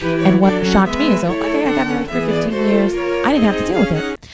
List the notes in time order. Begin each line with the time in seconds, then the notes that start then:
0.00 E3 E4 G4 B4
0.19 C#5
0.40 F#3 D4 A4 D5
0.62 C#4 F#5
0.81 G#3 B3 B4 E5
1.26 A3 E4 A4 C#5
1.64 D3 D4 F#5
1.85 C#4
2.07 E3 B3 G#4 E5
2.28 D5
2.50 A3 F#4 A4 C5
2.69 F4
2.90 A#3 A#4 C#5
3.32 C4 D#4 G#4 D#5
3.72 C#4 F5
3.94 D#4 F#5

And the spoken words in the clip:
And what shocked me is, oh, okay, I got married for 15 years. I didn't have to deal with it.